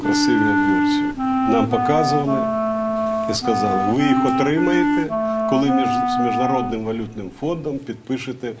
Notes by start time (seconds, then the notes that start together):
0.00 D4
1.14 C4
1.68 B3
2.24 A3
3.41 B3
3.95 C4
4.52 D4
5.07 A3
5.63 B3